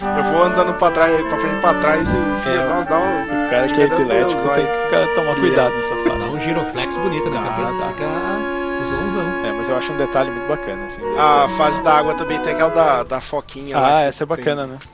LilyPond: <<
  \new Staff \with { instrumentName = "flute" } { \time 4/4 \tempo 4 = 147 g'4 a'4 b'4 c''4 | d''8 c''8 b'4 e''8 f''8 g''4 | f''8 g''8 a''4 f''2 | ais''2.~ ais''8 fis''8~ |
fis''8 gis''4 ais''2 gis''8~ | gis''1~ | gis''2. ais''8 gis''8 | ais''4 gis''4 fis''8 e''4. | }
  \new Staff \with { instrumentName = "oboe" } { \time 4/4 d'2 g'4 a'4~ | a'4 g'2 a'4~ | a'2 d''2~ | d''2.~ d''8 ais'8~ |
ais'8 cis''2.~ cis''8~ | cis''1~ | cis''2.~ cis''8 b'8 | cis''4 b'2. | }
  \new Staff \with { instrumentName = "clarinet" } { \time 4/4 b4 a4 e'2 | d'2 c'8 d'8 e'4 | d'4. e'8 f'4 ais'4~ | ais'2~ ais'8 f'4 dis'8~ |
dis'8 f'2 fis'4 f'8~ | f'1~ | f'2. fis'4 | e'4. dis'16 cis'16 dis'4 gis'4 | }
  \new Staff \with { instrumentName = "bassoon" } { \time 4/4 g4 fis4 e4 a8 g8 | fis4 g4 c'4 cis'4 | d'4. c'8 ais2~ | ais2.~ ais8 dis'8~ |
dis'8 cis'8 b8 ais8 gis8 fis4 cis'8~ | cis'1~ | cis'2. ais4 | fis4 b4 b,4 e4 | }
>>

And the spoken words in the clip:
Eu vou andando pra trás, pra frente e pra trás e o filho, É, nossa, dá uma. O cara que é epilético tem que ficar, tomar cuidado nessa fase. Dá um giroflex bonito na Dá, cabeça. dá. Fica zonzão. É, mas eu acho um detalhe muito bacana, assim. A fase essa- da água também tem aquela da, da foquinha lá. Ah, você essa é bacana, né?